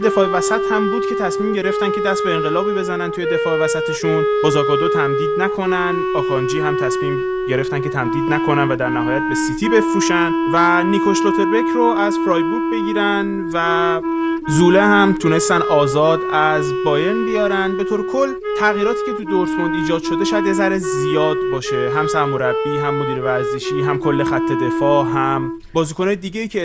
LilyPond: \new Staff \with { instrumentName = "clarinet" } { \time 4/4 \tempo 4 = 75 g'2 gis'2 | ais'4 gis'2 fis'4~ | fis'2 e'4 dis'4 | e'1~ |
e'4 fis'8 e'8 dis'4 gis'4 | fis'2. gis'4 | dis'4 e'4 fis'4 gis'4 | a'4 gis'8 fis'8 e'2 | }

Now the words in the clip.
دفاع وسط هم بود که تصمیم گرفتن که دست به انقلابی بزنن توی دفاع وسطشون. بازاگادو تمدید نکنن آکانجی هم تصمیم گرفتن که تمدید نکنن و در نهایت به سیتی بفروشن و نیکوش لوتربک رو از فرایبورگ بگیرن و زوله هم تونستن آزاد از بایرن بیارن. به طور کل تغییراتی که تو دورتموند ایجاد شده شاید یه ذره زیاد باشه. هم سرمربی هم مدیر ورزشی هم کل خط دفاع هم بازیکنهای دیگه که